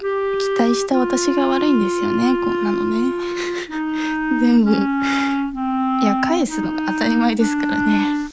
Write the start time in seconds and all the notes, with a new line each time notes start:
0.00 G4
0.90 F4
3.67 D#4
4.61 C#4
5.52 C4
6.47 D#4
7.36 D4